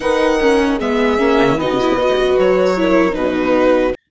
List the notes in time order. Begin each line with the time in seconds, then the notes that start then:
0.00 D#3 D#4 B4 F#5
0.40 C#4 A#4
0.76 G#3 B3 G#4 E5
1.17 A#3 C#4
1.57 B3 D#4 F#4 D#5
1.80 E4
1.96 F#4 B4
2.38 F#3 C#5
2.76 E4 A#4
3.11 B2 D#4 B4
3.18 F#4